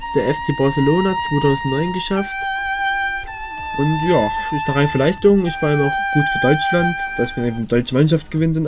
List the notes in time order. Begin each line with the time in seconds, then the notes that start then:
0.00 A#5
2.16 G5
3.26 A5
5.44 G5